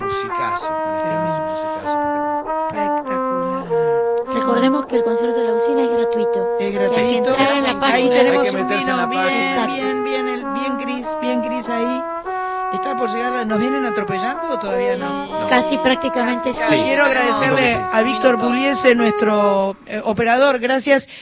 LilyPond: \new Staff \with { instrumentName = "trombone" } { \time 4/4 \tempo 4 = 98 g'8 f'8 dis'2 d'4 | dis'8 d'8 c'4 ais4 c'4 | ais2. b4 | cis'4 b4 fis'2 |
gis'4 cis'4 dis'4 e'4 | fis'2 gis'4 fis'8 e'8 | b8 cis'8 dis'4 e'4 dis'4 | cis'4 fis'2 gis'4 | }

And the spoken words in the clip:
musicazo, Juan Esteban es un musicazo espectacular. espectacular. Recordemos que el concierto de la usina es gratuito. Es Que hay que gratuito. la página. Ahí tenemos Hay que un vino bien, bien, bien, el, bien gris, bien gris ahí. ¿Está por llegar? ¿Nos vienen atropellando o todavía no? Casi prácticamente Casi. sí. Quiero agradecerle a Víctor Puliese, nuestro eh, operador, gracias,